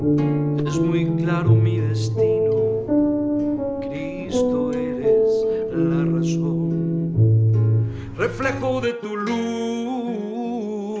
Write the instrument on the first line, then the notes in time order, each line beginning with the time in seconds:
tuba
0.00 D3
0.71 E3
1.45 A2
2.15 A3
2.87 D4
3.56 C#4
4.31 B3
5.02 A3
5.72 E3
7.15 A2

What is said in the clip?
es muy claro mi destino. Cristo eres la razón reflejo de tu luz